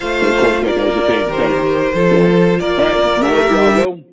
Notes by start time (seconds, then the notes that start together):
0.00 A3 F4 C5 F5
0.63 A#3 A#4 D5
1.27 D#3 G4 C5
1.94 F3 F4 A4
2.59 A#3 A#4 D5
3.21 A3 G4 E5
3.50 G3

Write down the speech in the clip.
of course, like I was just saying, center. So, all right, I'm gonna let you all go.